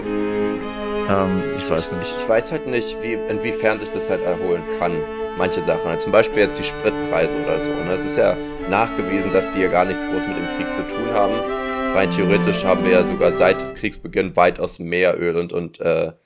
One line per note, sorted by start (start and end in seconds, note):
0.00 0.57 G#2
0.00 1.17 C4
0.00 0.58 D#4
0.00 0.60 G#4
0.58 1.15 G#3
0.58 2.29 G#4
0.58 1.18 D#5
1.15 1.73 C#4
1.15 6.31 C#4
1.15 6.32 E5
1.76 2.31 B3
2.31 6.31 A3
2.31 10.87 A4
6.31 8.62 D3
6.31 8.57 D4
6.31 8.60 F#5
8.57 9.71 C#4
8.57 9.75 E5
8.63 9.75 A3
9.75 10.30 D4
9.75 11.42 D4
9.75 10.89 F#5
10.30 10.87 C4
10.87 11.44 B3
10.87 12.01 G4
10.87 11.48 D5
11.42 12.28 C4
11.42 12.03 C4
11.42 12.02 E5
12.01 12.60 F3
12.01 12.58 A4
12.01 13.16 D5
12.31 12.45 B3
12.48 12.62 A3
12.58 13.16 G3
12.58 13.16 B3
12.58 13.72 G4
13.16 13.73 C3
13.16 13.73 G3
13.16 13.77 E5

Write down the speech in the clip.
ähm, ich, ich weiß nicht. Ich, ich, weiß halt nicht, wie, inwiefern sich das halt erholen kann. Manche Sachen, zum Beispiel jetzt die Spritpreise oder so. Ne? Es ist ja nachgewiesen, dass die ja gar nichts groß mit dem Krieg zu tun haben rein theoretisch haben wir ja sogar seit des Kriegsbeginn weitaus mehr Öl und, und äh,